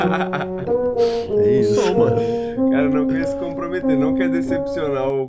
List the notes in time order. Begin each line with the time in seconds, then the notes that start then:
0.01 F#3
0.66 B3
0.95 A#3
1.29 G#3
1.93 A#3
2.56 C4
3.19 C#4
3.82 C4
4.48 C#4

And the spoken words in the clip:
é isso. Não sou, mano. Cara, não quer se comprometer, não quer decepcionar o